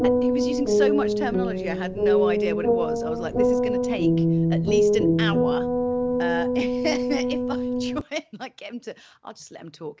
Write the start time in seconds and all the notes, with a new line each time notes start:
0.00 B3
0.65 G#3
1.31 F#3
1.96 G#3
2.63 A#3
3.35 B3
3.98 E3
4.66 G#3
5.00 E3
5.32 B3